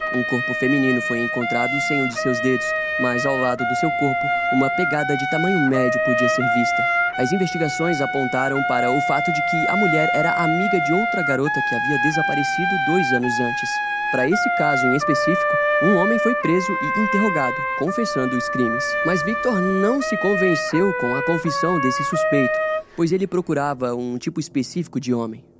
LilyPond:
\new Staff \with { instrumentName = "trumpet" } { \time 4/4 \tempo 4 = 84 dis''2 f''4 dis''4~ | dis''4 f''2 fis''4 | dis''4 f''4 fis''2 | f''1 |
gis''4 g''4. gis''4. | f''4 d''2 c''4~ | c''4 d''2. | dis''4 b'4 cis''4 dis''4 | }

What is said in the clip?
Um corpo feminino foi encontrado sem um de seus dedos, mas ao lado do seu corpo, uma pegada de tamanho médio podia ser vista. As investigações apontaram para o fato de que a mulher era amiga de outra garota que havia desaparecido dois anos antes. Para esse caso em específico, um homem foi preso e interrogado, confessando os crimes. Mas Victor não se convenceu com a confissão desse suspeito, pois ele procurava um tipo específico de homem.